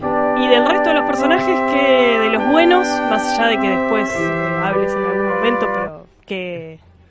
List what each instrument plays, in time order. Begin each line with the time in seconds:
0.00 tuba B3, trombone D4, horn G4, trumpet D5
1.16 trombone C4, tuba C4, trumpet E5
2.35 tuba B3, trombone D4, trumpet G5
3.51 tuba C4, trombone C4, trumpet E5
4.09 trombone G4, horn C5
4.15 tuba E3
4.70 tuba G3, horn B4, trumpet D5
5.27 trombone F4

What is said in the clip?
Y del resto de los personajes, que de los buenos, más allá de que después eh, hables en algún momento, pero que.